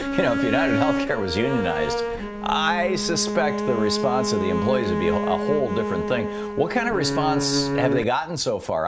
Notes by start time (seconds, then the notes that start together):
0.00 C#4
1.07 A#3
2.19 G#3
6.91 C#3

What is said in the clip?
you know, if United Healthcare was unionized, I suspect the response of the employees would be a whole different thing. What kind of response have they gotten so far?